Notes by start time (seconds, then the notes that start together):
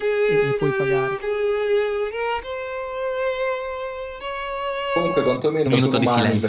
0.00 G#4
0.59 G4
1.21 G#4
2.11 A#4
2.43 C5
4.20 C#5